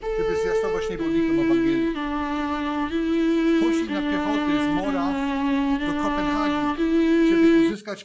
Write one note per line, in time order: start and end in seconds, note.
0.02 0.99 A4
0.99 1.94 E4
1.94 2.90 D4
2.90 3.87 E4
3.88 4.83 D4
4.83 5.79 C#4
5.79 6.76 D4
6.77 7.73 E4